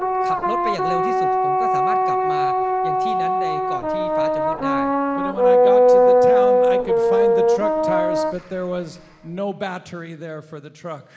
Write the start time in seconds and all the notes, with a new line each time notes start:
0.00 F#4
0.41 F4
0.77 F#4
3.81 D#4
4.58 C#4
5.33 B3
6.83 A#3
7.59 D#4